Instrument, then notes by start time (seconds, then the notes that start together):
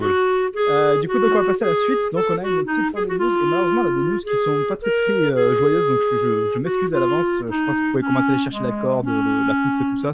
clarinet
0.00 F#4
0.53 G#4
1.05 F#4
1.58 G#4
2.13 A4
2.41 F#4
2.64 D#4
2.93 G#4
3.07 F#4
3.18 F4
4.23 G#4
4.81 A#4
5.33 G#4
6.62 F#4
6.91 F4
7.47 D#4
7.98 C#4
8.50 G#3
9.02 C#4